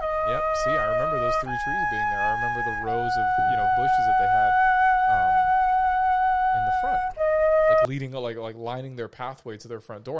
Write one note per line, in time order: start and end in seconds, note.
0.00 1.43 D#5
1.45 2.83 G#5
2.83 7.12 F#5
7.16 7.85 D#5